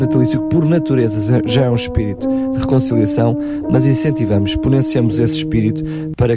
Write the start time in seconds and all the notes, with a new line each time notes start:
0.00 D#4
1.45 B3
2.20 C4
2.89 D4
3.63 D#4
5.09 D#3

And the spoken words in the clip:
natalício que por natureza já- é um espírito de reconciliação, mas incentivamos, exponenciamos esse espírito para